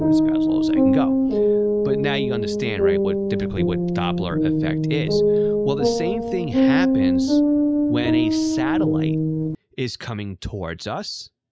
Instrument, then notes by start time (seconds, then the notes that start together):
tuba
0.00 D#4
0.75 C4
1.29 G#3
2.77 G3
3.57 F3
4.30 D#3
5.07 G#3
5.79 A#3
6.52 C4
7.27 D4
8.04 D#4
8.79 D#3